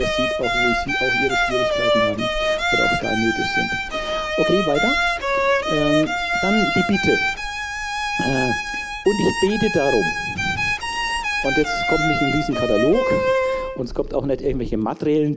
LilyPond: \new Staff \with { instrumentName = "violin" } { \time 4/4 \tempo 4 = 139 dis''4 f''4 g''4 f''8 dis''8 | d''4 dis''4 f''4 g''4~ | g''4 dis''2 f''4 | cis''4 dis''4 f''2 |
g''4 gis''2.~ | gis''4 ais''4 gis''2 | g''8 gis''8 ais''4 gis''8 g''8 f''4~ | f''4 dis''4 c''2 | }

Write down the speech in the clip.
er sieht auch, wo sie auch ihre Schwierigkeiten haben oder auch da Nöte sind. Okay, weiter. Ähm, dann die Bitte. Äh, und ich bete darum. Und jetzt kommt nicht ein Riesenkatalog und es kommt auch nicht irgendwelche materiellen